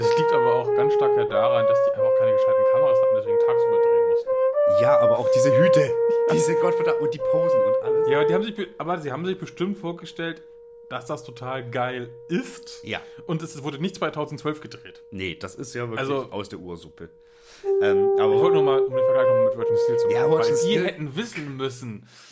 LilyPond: \new Staff \with { instrumentName = "horn" } { \time 4/4 \tempo 4 = 92 ais'4 gis'4 cis''4 c''4~ | c''4 ais'4. c''8 d''4 | c''4 ais'2 c''4 | a'4 ais'2.~ |
ais'1~ | ais'1~ | ais'2. g'4~ | g'4 c''4 ais'2 | }